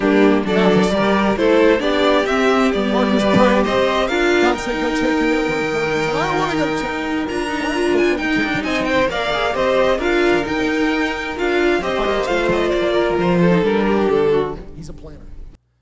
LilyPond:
<<
  \new Staff \with { instrumentName = "violin" } { \time 4/4 \tempo 4 = 132 g'4 d''2 c''4 | d''4 e''4 d''2 | dis''4 f''4 g''2~ | g''1 |
ais''4. gis''8 g''4 gis''8 g''8 | f''4 dis''4 f''4 g''4~ | g''4 f''4 dis''4 f''8 dis''8 | d''4 c''4 ais'4 a'4 | }
  \new Staff \with { instrumentName = "violin" } { \time 4/4 d'4 a'4 ais'4 a'4 | g'2. b'4 | c''4 ais'2.~ | ais'1~ |
ais'2. dis''8 c''8 | d''4 c''4 ais'2~ | ais'2 c''2~ | c''8 ais'4 a'4 g'4 fis'8 | }
  \new Staff \with { instrumentName = "viola" } { \time 4/4 ais4 d'4 g'4 e'4 | d'4 c'4 b4 g'4~ | g'4 f'4 dis'2~ | dis'1 |
f'8 dis'8 f'4 dis'2 | ais'8 gis'8 g'4 f'4 dis'4~ | dis'4 f'4 g'4 f'4~ | f'4.~ f'16 dis'16 d'2 | }
  \new Staff \with { instrumentName = "cello" } { \time 4/4 g4 fis4 g4 a4 | b4 c'4 g2 | c'4 d'4 dis'2 | dis2. dis'4 |
d'2 dis'8 d'8 c'4 | ais4 c'4 d'4 dis'4~ | dis'4 d'4 c'8 ais8 a4 | ais4 f4 g4 d4 | }
>>